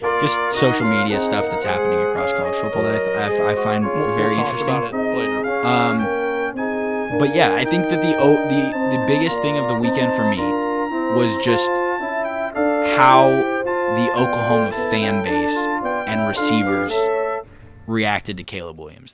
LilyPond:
<<
  \new Staff \with { instrumentName = "trumpet" } { \time 4/4 \tempo 4 = 110 d''4 dis''8 f''8 fis''2 | f''8 dis''2~ dis''8 cis''4~ | cis''4 dis''4 f''4 g''4 | gis''2 g''2 |
a''4 ais''4 a''4 ais''4~ | ais''4 a''4. g''8 f''4 | g''4 a''4 g''4 a''8 g''8 | a''4 g''4 f''4 e''4 | }
  \new Staff \with { instrumentName = "horn" } { \time 4/4 ais'2 gis'8 ais'8 c''4 | cis''2 c''4 gis'4 | ais'4 gis'2 ais'4 | gis'4 ais'2. |
c''4 d''4 c''4 ais'4 | c''2 e''4 d''4~ | d''8 c''4. d''4 a'4~ | a'4 d''8 e''8 a'8 b'8 cis''4 | }
  \new Staff \with { instrumentName = "trombone" } { \time 4/4 f'4 fis'8 f'8 dis'4 gis'4~ | gis'4 ais'4 gis'8 fis'8 f'4~ | f'4 dis'4 cis'2 | dis'4 ais4 dis'2~ |
dis'4 f'4 dis'4 f'4 | c'4 f'4 e'4 a'4 | g'4 f'2 e'4 | d'8 f'4 e'8 f'8 g'8 a'4 | }
  \new Staff \with { instrumentName = "tuba" } { \time 4/4 ais4 dis'8 cis'8 c'8 ais8 gis4 | cis'4 fis4 gis4 cis'4 | ais4 c'4 cis'4 ais4 | c'4 d'4 dis'4 d'4 |
c'4 ais4 c'4 d'4 | e'4 f'4 cis'4 d'4 | e'4 f'4 b8 a8 b8 cis'8 | d'4 b8 cis'8 d'4 a4 | }
>>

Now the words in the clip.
just social media stuff that's happening across college football that I, th- I, f- I find We'll, very we'll talk interesting. about it later. But yeah, I think that the o- the the biggest thing of the weekend for me was just how the Oklahoma fan base and receivers reacted to Caleb Williams.